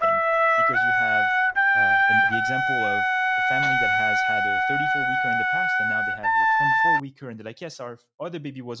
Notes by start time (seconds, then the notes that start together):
0.00 E5
0.73 F#5
1.55 G5
2.31 F#5
6.22 A5